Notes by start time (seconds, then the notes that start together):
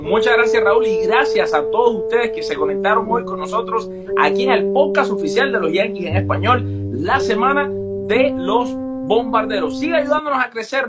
0.03 A3
2.55 G3
3.06 F#3
4.06 G3
6.09 G2
7.11 G3
8.13 C4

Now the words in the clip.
Muchas gracias, Raúl, y gracias a todos ustedes que se conectaron hoy con nosotros aquí en el podcast oficial de los Yankees en español, la semana de los bombarderos. Sigue ayudándonos a crecer.